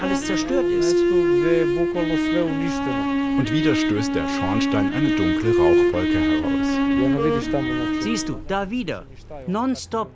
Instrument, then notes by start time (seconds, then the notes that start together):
viola
0.00 C#4
0.21 D#4
0.48 F4
1.95 D#4
2.47 C#4
3.44 D#4
3.95 C#4
4.91 D#4
5.43 F4
5.94 D#4
6.42 C#4
7.17 A#3
7.41 D#4